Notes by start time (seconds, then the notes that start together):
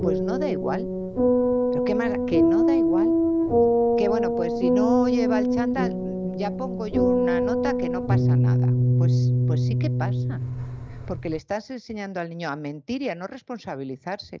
0.00 F#3
1.16 B3
2.32 E4
3.49 A#3
4.60 B3
5.76 F#3
6.93 B3
8.08 B2